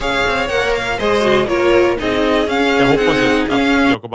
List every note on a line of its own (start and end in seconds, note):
0.00 0.24 C#4
0.00 0.48 G#4
0.00 0.97 C#5
0.00 0.48 F5
0.26 0.49 C4
0.48 0.98 A#3
0.48 0.98 A#4
0.48 0.73 F#5
0.74 0.99 F5
0.97 1.47 G#3
0.97 1.21 G#4
0.97 1.47 C5
0.97 1.48 D#5
1.21 1.45 F#4
1.47 1.96 A#3
1.47 1.97 F4
1.47 1.98 A#4
1.47 1.97 C#5
1.97 2.47 C4
1.97 2.46 D#4
1.97 3.95 G#4
1.97 2.48 D#5
2.47 2.95 C#4
2.47 2.97 C#4
2.47 2.97 F5
2.95 3.45 C4
2.95 3.49 D#4
2.95 3.46 F#5
3.48 3.95 C#4
3.48 3.95 F5